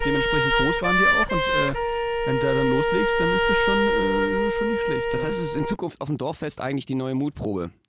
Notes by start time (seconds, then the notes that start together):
0.00 A#4
0.83 D5
1.29 C5
1.74 A#4